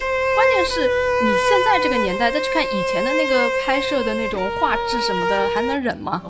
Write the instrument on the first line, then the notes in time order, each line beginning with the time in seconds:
violin
0.00 C5
0.68 B4
2.07 C5
4.37 A#4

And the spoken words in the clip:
关键是你现在这个年代再去看以前的那个拍摄的那种画质什么的，还能忍吗？